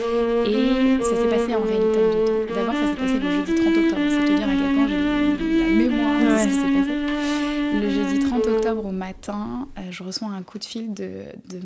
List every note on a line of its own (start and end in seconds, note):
0.00 0.49 A#3
0.53 0.99 C4
0.99 1.47 A#3
1.50 2.48 A3
2.48 2.71 A#3
2.71 2.95 D4
2.97 3.21 C4
3.21 3.45 D4
3.47 3.95 E4
3.95 4.42 D4
4.42 4.88 C#4
4.88 5.37 D4
5.39 5.88 E4
5.90 6.39 D4
6.41 6.86 C#4
6.86 7.82 D4
7.82 8.31 C#4
8.34 8.83 A3